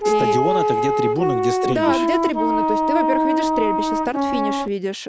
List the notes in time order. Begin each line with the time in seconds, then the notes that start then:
0.00 G#4
1.15 F#4
1.77 E4
2.31 D#4
4.07 C#4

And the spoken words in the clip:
И- Стадион это где трибуны, где стрельбище? Да, где трибуны. То есть ты, во-первых, видишь стрельбище, старт-финиш видишь.